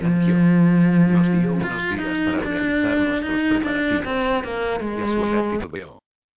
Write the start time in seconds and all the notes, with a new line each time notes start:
0.00 F3
1.63 F4
1.97 D#4
2.44 D4
3.22 D#4
3.63 D4
4.04 C4
4.43 A#3
4.80 G#3